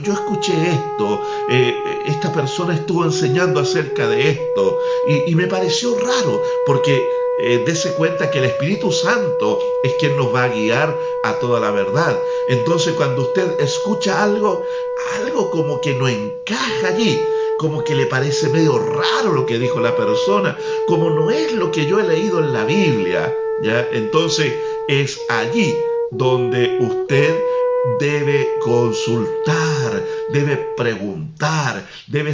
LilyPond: \new Staff \with { instrumentName = "horn" } { \time 4/4 \tempo 4 = 62 gis'2. fis'4 | gis'8 b'4 ais'8 b'2 | cis''4 b'2.~ | b'1~ |
b'4~ b'16 a'4 ais'8 a'4~ a'16~ | a'16 b'4 a'2~ a'8.~ | a'2 ais'4 fis'4 | b'4 a'2. | }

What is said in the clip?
yo escuché esto, eh, esta persona estuvo enseñando acerca de esto y, me pareció raro porque eh, dése cuenta que el Espíritu Santo es quien nos va a guiar a toda la verdad. Entonces cuando usted escucha algo, algo como que no encaja allí, como que le parece medio raro lo que dijo la persona, como no es lo que yo he leído en la Biblia, ¿ya? Entonces es allí donde usted debe consultar, debe preguntar, debe